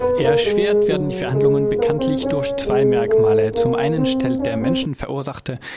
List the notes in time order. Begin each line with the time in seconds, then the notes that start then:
0.00 B3
0.23 A#3
0.45 G#3
0.88 F#3
1.33 G#3
1.78 A#3
1.98 C4
2.22 C#4
2.65 G#3
3.07 A3
3.54 A#3
3.96 C4
4.39 C#4
4.62 C4